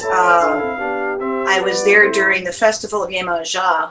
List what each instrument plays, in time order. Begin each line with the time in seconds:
0.00 tuba A3, trombone E4, horn C#5, trumpet A5
0.21 trumpet G5
0.38 tuba D4, trombone F4, horn A4, trumpet F5
0.58 tuba C4, trombone E4
0.77 tuba B3, trombone D4, horn G4
1.19 tuba C4, trombone C4, trumpet E5
1.56 tuba G3, trombone B3, trumpet D5
1.81 horn F4
1.99 tuba A3, trombone C4, horn E4, trumpet C5
2.17 tuba G3, trombone E4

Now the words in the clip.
uh, I was there during the festival of Iemanjá,